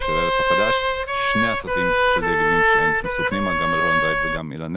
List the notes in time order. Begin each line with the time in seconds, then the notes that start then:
0.00 C5
1.06 C#5
1.67 B4
2.21 A4
3.04 B4
3.30 C#5